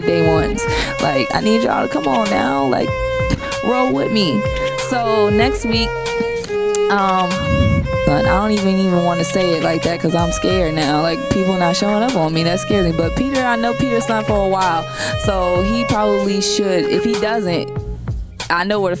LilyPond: \new Staff \with { instrumentName = "violin" } { \time 4/4 \tempo 4 = 107 gis'4 ais'8 cis''4 c''8 cis''4~ | cis''4 c''4 cis''4 c''4~ | c''4 gis'4 ais'4. gis'8~ | gis'8 cis''4. c''4 cis''4~ |
cis''2 dis''4 cis''4~ | cis''2 dis''4 cis''4~ | cis''2 dis''4. cis''8~ | cis''8 c''8 gis'2. | }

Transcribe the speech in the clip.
day ones. Like I need y'all to come on now, like roll with me. So next week, um, I don't even even want to say it like that because I'm scared now. Like people not showing up on me, that scares me. But Peter, I know Peter's son for a while, so he probably should. If he doesn't, I know where to